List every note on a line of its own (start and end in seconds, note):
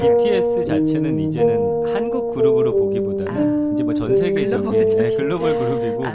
0.00 0.66 A#3
0.66 1.34 D#3
1.36 2.37 A#3
2.37 2.70 A3
2.70 3.34 G3
3.34 4.02 D4
4.07 4.70 G3
4.70 5.37 A3
5.39 6.07 A#3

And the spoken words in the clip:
BTS 자체는 이제는 한국 그룹으로 보기보다는 아, 이제 뭐 전 세계적인 글로벌적인. 네, 글로벌 그룹이고 아.